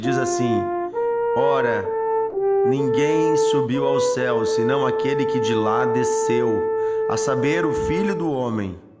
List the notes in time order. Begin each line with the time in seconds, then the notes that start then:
0.02 F4
0.92 A#4
1.83 A4
2.32 G4
2.76 A4
3.72 B4
4.18 A4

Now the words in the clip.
Diz assim: Ora, ninguém subiu ao céu senão aquele que de lá desceu, a saber, o Filho do Homem,